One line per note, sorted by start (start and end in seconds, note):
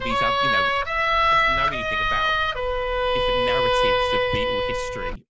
0.00 0.85 C#5
0.85 1.71 E5
1.71 2.55 D#5
2.55 5.12 B4